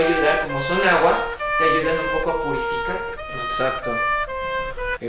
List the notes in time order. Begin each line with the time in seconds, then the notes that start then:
0.00 G4
0.48 C5
0.90 A#4
1.39 D5
1.82 C5
2.26 A#4
3.16 D#5
3.82 D5
4.27 C5
4.77 B4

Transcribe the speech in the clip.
a ayudar, como son agua, te ayudan un poco a purificarte. Exacto. Y